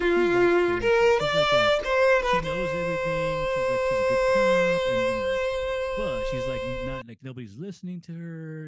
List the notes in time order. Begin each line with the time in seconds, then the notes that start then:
0.00 F4
0.80 A#4
1.19 D5
1.84 C5
2.22 B4
2.43 C5